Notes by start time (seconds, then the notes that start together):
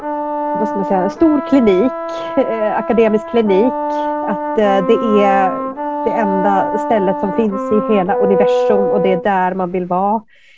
0.00 D4
1.15 E4
3.45 D4
4.62 C4
5.74 D4
7.48 C4
8.08 B3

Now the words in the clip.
vad ska man säga, stor klinik, eh, akademisk klinik, att eh, det är det enda stället som finns i hela universum och det är där man vill vara